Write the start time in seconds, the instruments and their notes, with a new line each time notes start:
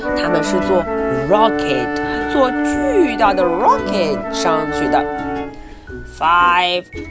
0.00 bassoon B3, clarinet D4, oboe F#4, flute D5
0.24 bassoon A3
0.42 bassoon G3, oboe B4, flute E5
0.84 bassoon A3, clarinet C#4, oboe A4
1.25 bassoon D3, clarinet D4, flute F#5
2.52 bassoon D4
3.19 bassoon C#4
3.37 bassoon B3, oboe B4
3.63 bassoon A3
3.81 bassoon G3, flute E5
4.22 bassoon A3, clarinet C#4, oboe A4
4.65 bassoon D3, clarinet D4, flute F#5
5.09 clarinet C#4